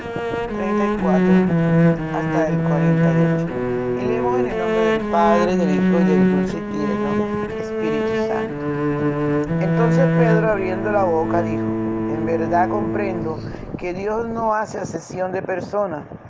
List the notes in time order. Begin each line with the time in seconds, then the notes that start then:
0.00 A#3
0.49 G#3
1.00 F#3
1.48 E3
1.97 D#3
2.47 E3
3.49 B2
4.50 A3
5.00 G#3
5.48 F#3
6.49 G#3
7.49 A3
8.49 D3
9.47 E3
10.51 A2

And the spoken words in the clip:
34 hasta el 48. Y leemos en el nombre del Padre, del Hijo y del dulce y tierno Espíritu Santo. Entonces Pedro abriendo la boca dijo, en verdad comprendo que Dios no hace asesión de personas,